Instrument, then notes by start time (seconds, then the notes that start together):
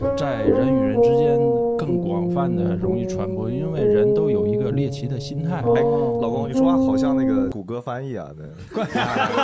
tuba
0.01 C#4
0.49 C4
0.93 A#3
1.87 F3
2.81 F#3
3.77 G#3
4.70 C#3
5.63 A#3
6.53 C4